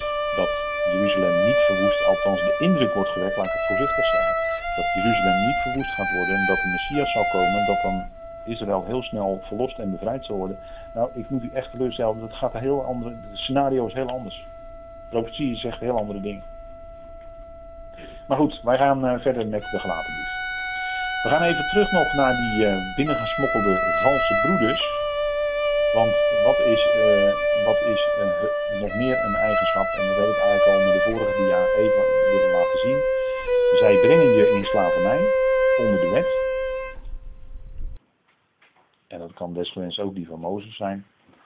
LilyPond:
\new Staff \with { instrumentName = "violin" } { \time 4/4 \tempo 4 = 52 d''2. e''4 | f''4 g''4 f''4 e''4~ | e''1~ | e''1~ |
e''4 fis''2. | e''4. d''2~ d''8~ | d''4 e''4 d''4 c''4~ | c''4 b'4 c''2 | }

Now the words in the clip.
dat Jeruzalem niet verwoest, althans de indruk wordt gewekt, laat ik het voorzichtig zeggen, dat Jeruzalem niet verwoest gaat worden en dat de Messias zal komen, dat dan Israël heel snel verlost en bevrijd zal worden. Nou, ik moet u echt teleurstellen, dat gaat een heel andere, het scenario is heel anders. Profetie zegt heel andere dingen. Maar goed, wij gaan uh, verder met de gelaten brief. We gaan even terug nog naar die uh, binnengesmokkelde valse broeders. Want wat is, uh, wat is nog meer een eigenschap, en dat heb ik eigenlijk al met de vorige dia even willen laten zien. Zij brengen je in slavernij onder de wet. En dat kan desgewenst ook die van Mozes zijn.